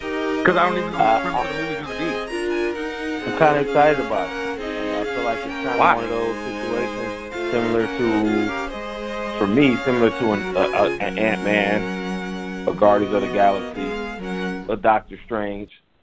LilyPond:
<<
  \new Staff \with { instrumentName = "violin" } { \time 4/4 \tempo 4 = 131 dis''2 f''4 g''4 | gis''4 ais''8 gis''8 fis''2 | f''4 fis''4 dis''4 f''4 | g''4 gis''2. |
f''4 fis''4 f''4 dis''4~ | dis''4 f''4 fis''4 gis''4 | fis''1 | dis''2 f''4 fis''4 | }
  \new Staff \with { instrumentName = "violin" } { \time 4/4 ais'4 c''4 cis''2 | dis''4 ais'2 gis'4~ | gis'4 ais'4 gis'2 | ais'4 c''2.~ |
c''4 ais'4 gis'8 ais'8 c''4~ | c''4 cis''4. b'16 ais'16 b'8 gis'8 | ais'1 | fis'2 gis'4 ais'4 | }
  \new Staff \with { instrumentName = "viola" } { \time 4/4 g'4 gis'2 ais'4 | gis'4 f'4 dis'2 | cis'2 dis'4 cis'4~ | cis'4 dis'2. |
f'8 dis'8 cis'8 dis'8 f'8 g'8 gis'4~ | gis'2 cis'8 fis'4 f'8 | cis'1 | b2. cis'4 | }
  \new Staff \with { instrumentName = "cello" } { \time 4/4 dis'4 gis4 cis'4 c'8 ais8 | c'4 d'4 dis'4 c'4 | cis'4 ais4 c'4 cis'4 | ais4 gis2. |
a4 ais8 c'8 cis'4 gis4~ | gis4 cis'8 b8 ais8 fis8 cis'8 cis8 | fis1 | b,4 b8 ais8 gis4 fis4 | }
>>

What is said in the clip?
because I don't even know what Uh, the premise of the movie's going to be. I'm kind of excited about it. I mean, I feel like it's kind of one of those situations similar to, for me, similar to an uh, uh, an Ant Man, a Guardians of the Galaxy, a Doctor Strange.